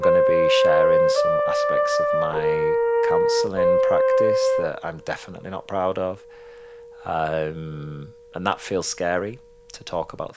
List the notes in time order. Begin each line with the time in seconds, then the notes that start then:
0.00 C5
1.15 D5
2.33 A#4
3.55 C5
4.72 A#4